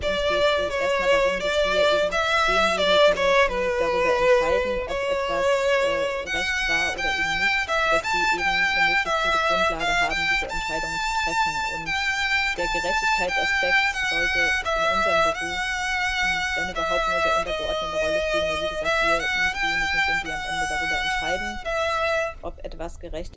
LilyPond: \new Staff \with { instrumentName = "violin" } { \time 4/4 \tempo 4 = 86 d''4 cis''4 d''4 e''4 | d''8 cis''8 b'2 cis''4~ | cis''4 fis''4 g''4 e''8 a''8 | g''4 e''4 f''8 g''8 a''4~ |
a''4 g''4 a''4 g''4 | fis''4 e''4 fis''2 | e''4 dis''2 e''8 fis''8 | g''4 fis''2 e''4 | }